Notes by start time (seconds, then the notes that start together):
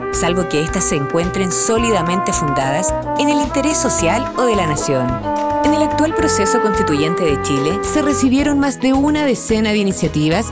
0.00 G4
1.74 F4
2.64 D#4
3.04 D4
3.48 E4
4.34 F4
4.79 E4
5.22 D4
6.09 A4
6.94 G4